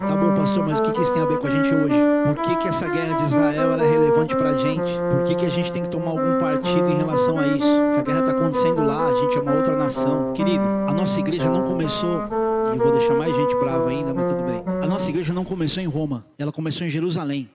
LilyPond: \new Staff \with { instrumentName = "bassoon" } { \time 4/4 \tempo 4 = 127 g4. a8 b4 cis'4 | d'4 e'4 f'8 e'8 d'8 c'8 | ais4 c'4 f2~ | f4 c'4 f4 b8 cis'8 |
d'4 c'4 b8 a8 b4 | c'4 c4 g2 | c4 gis4 a4 ais4 | b4 e4 f4 fis4 | }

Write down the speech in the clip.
Tá bom, pastor, mas o que, que isso tem a ver com a gente hoje? Por que, que essa guerra de Israel é relevante para a gente? Por que, que a gente tem que tomar algum partido em relação a isso? Essa guerra está acontecendo lá, a gente é uma outra nação. Querido, a nossa igreja não começou e vou deixar mais gente brava ainda, mas tudo bem. A nossa igreja não começou em Roma, ela começou em Jerusalém.